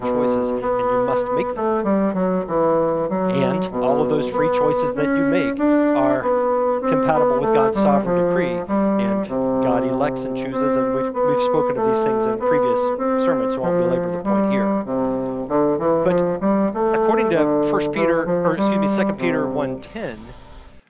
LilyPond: \new Staff \with { instrumentName = "bassoon" } { \time 4/4 \tempo 4 = 97 b,4 b4. a8 g8 fis8 | e4 fis4 b,4 b4 | cis'4 d'4 b4 c'8 b8 | a8 g8 f4 g4 c4~ |
c4 c'4 b4 a4 | b4 c'4 f4 g4 | c4 d8 e8 f8 g8 a4 | d4 e8 f8 g4 c4 | }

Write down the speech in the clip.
choices and you must make them. And all of those free choices that you make are compatible with God's sovereign decree, and God elects and chooses, and we've, we've spoken of these things in previous sermons, so I won't belabor the point here. But according to 1 Peter, or excuse me, 2 Peter 1.10,